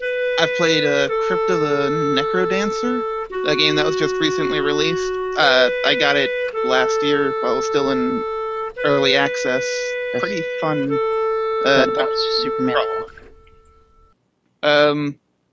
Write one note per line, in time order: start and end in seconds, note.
0.00 1.08 B4
1.08 3.26 A4
3.30 5.41 F#4
5.41 6.50 B4
6.53 8.71 A4
8.76 10.88 B4
10.88 13.07 A4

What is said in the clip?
I've played uh, Crypt of the NecroDancer, a game that was just recently released. Uh, I got it last year while it was still in early access. That's- Pretty fun. Not Uh, about Superman. prologue. Um,